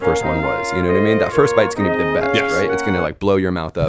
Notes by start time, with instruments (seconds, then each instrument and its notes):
0.00 tuba A#3, trombone C#4, horn A#4, trumpet F5
0.22 tuba C4, trombone D#4
0.42 tuba C#4, trombone F4
0.85 tuba A3, horn C5, trumpet D#5
1.31 tuba A#3, horn A#4, trumpet C#5
1.75 tuba C4, trombone D#4, horn G#4, trumpet D#5
2.20 trombone C#4, tuba C#4, trumpet F5
2.62 tuba A#3, horn A#4, trumpet F#5